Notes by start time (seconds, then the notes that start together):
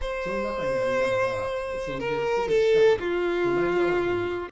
0.01 C5
1.99 A#4
2.48 A4
2.99 F4